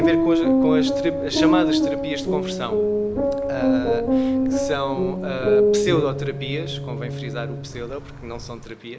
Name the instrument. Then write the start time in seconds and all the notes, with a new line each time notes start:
tuba
0.00 E4
0.43 C4
0.86 C#4
1.35 D#4
1.80 C#4
2.25 F#3
2.69 G#3
3.16 C#4
3.60 C4
3.85 A#3
4.06 C4
4.51 C#4
4.95 F#3
5.44 G#3
5.87 C#3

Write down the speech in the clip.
a ver com as, com as, as chamadas terapias de conversão uh, que são uh, pseudoterapias, convém frisar o pseudo, porque não são terapia.